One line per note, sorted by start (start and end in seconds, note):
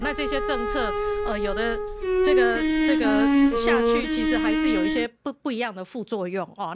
0.01 2.02 G#4
2.02 2.52 F#4
2.55 3.01 D#4
3.01 3.51 C#4
3.51 4.02 A#3
4.03 5.04 D#4